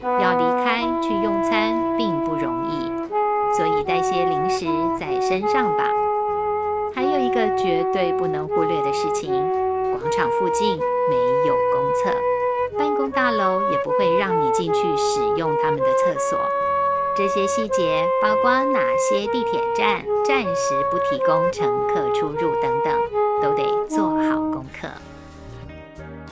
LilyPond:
\new Staff \with { instrumentName = "saxophone" } { \time 4/4 \tempo 4 = 78 b4 e'2. | gis'4 fis'4 e'8 fis'8 gis'4~ | gis'4 fis'2 gis'4 | fis'4 ais'4 b'2~ |
b'8 gis'8 cis''4 b'8 a'8 gis'4 | ais'8 c''8 cis''2 c''4~ | c''4 ais'4 gis'8 cis''4 c''8 | gis'4 ais'4 gis'4 dis'4 | }